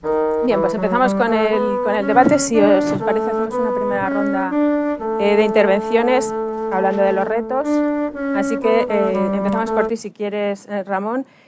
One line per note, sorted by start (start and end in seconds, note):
0.03 0.49 D#3
0.49 0.74 E3
0.75 1.00 F#3
1.01 1.25 G3
1.25 1.50 A3
1.50 1.99 B3
1.99 2.49 C#4
2.53 2.99 D4
2.99 3.49 A3
3.49 3.99 B3
4.01 4.49 C#4
4.49 4.98 D4
4.98 7.61 A3
7.62 8.12 D4
8.13 8.61 C#4
8.61 8.86 B3
8.88 9.12 A3
9.12 9.62 G3
9.64 9.89 A3